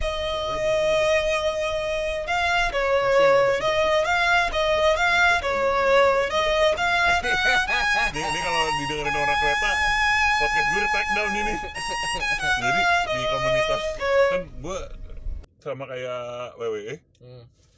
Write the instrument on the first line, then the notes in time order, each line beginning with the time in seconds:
violin
0.01 D#5
2.27 F5
2.72 C#5
3.60 D#5
4.04 F5
4.52 D#5
4.96 F5
5.42 C#5
6.29 D#5
6.77 F5
7.23 F#5
7.67 G#5
8.14 A#5
9.04 G#5
11.74 A#5
12.20 G#5
12.39 F#5
12.61 F5
13.06 D#5
13.99 C#5